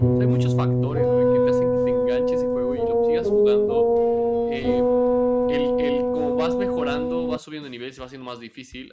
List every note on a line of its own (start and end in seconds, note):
0.00 0.91 B2
0.94 2.77 B3
2.77 3.23 A#3
3.23 3.68 G#3
3.68 4.61 A#3
4.63 7.37 B3